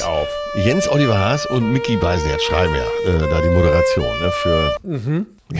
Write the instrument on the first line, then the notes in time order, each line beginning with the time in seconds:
violin
0.00 D5
1.60 A#4
3.20 C5
3.99 D5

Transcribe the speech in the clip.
auf. Jens Oliver Haas und Mickey Beisenherz schreiben ja äh, da die Moderation ne, für Mhm.